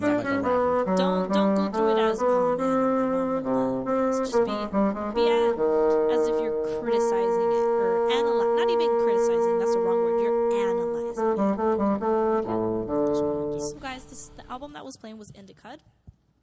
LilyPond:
\new Staff \with { instrumentName = "bassoon" } { \time 4/4 \tempo 4 = 140 d'8 cis'8 b4 fis4 g4 | a4 b4 c'2 | c4 c'4 ais8 gis8 g8 gis8 | ais4 dis2. |
ais1~ | ais1~ | ais2 a8 g8 a8 g8 | a4 a,4 d2 | }